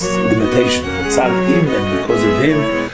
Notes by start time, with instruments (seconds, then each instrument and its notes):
0.00 cello F#3, viola A#3, violin F#4 C#5
0.40 cello B3, viola B3, violin D#5
0.81 cello A#3, viola C#4, violin F#5
1.02 cello G#3, violin G#4
1.21 cello F#3, viola F#4, violin A#4 C#5
1.44 viola E4, violin G#4
1.64 cello B3, viola D#4, violin F#4 D#5
1.89 cello A3, viola C#4
2.04 cello G#3, viola B3, violin G#4 E5
2.47 cello A3, viola A3, violin E4 C#5
2.70 cello G#3, viola B3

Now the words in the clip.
limitation. Mitzad im, and because of him,